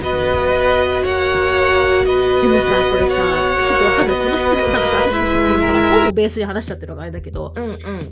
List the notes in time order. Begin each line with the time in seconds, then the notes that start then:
0.00 B3 F#4 B4 D#5
1.02 A#3 C#5 F#5
2.05 B3 B4 D#5
3.09 C#5 F#5
3.60 A#3
4.06 B3 B4 D#5
4.59 A#3
5.08 G#3 E4 E5
5.60 A#4